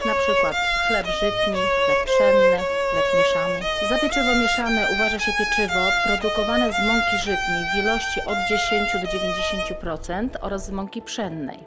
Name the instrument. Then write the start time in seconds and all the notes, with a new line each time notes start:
violin
0.00 C#5
0.51 F5
1.04 D#5
1.54 C#5
2.06 C5
2.57 C#5
3.61 D#5
4.11 F5
4.66 G5
5.18 G#5
5.68 F5
6.21 D#5
6.71 F5
7.25 G5
8.28 F5
9.04 D#5